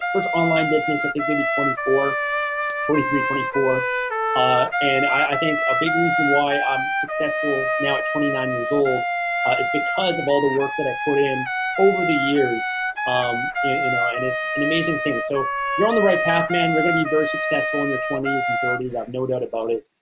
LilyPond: \new Staff \with { instrumentName = "trumpet" } { \time 4/4 \tempo 4 = 102 f''2 e''4 d''4~ | d''4 c''4 b'4 a'4 | f''4 e''4 f''4 g''4 | dis''2. f''4~ |
f''4 fis''8 ais''8 gis''4. fis''8 | f''4 fis''4 gis''8 fis''8 f''4 | dis''2 cis''4 dis''4 | f''4 dis''2 f''4 | }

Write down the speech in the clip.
First online business, I think maybe 24, 23, 24. Uh, and I, I, think a big reason why I'm successful now at 29 years old uh, is because of all the work that I put in over the years. Um, you, you know, and it's an amazing thing. So you're on the right path, man. You're going to be very successful in your 20s and 30s. I have no doubt about it.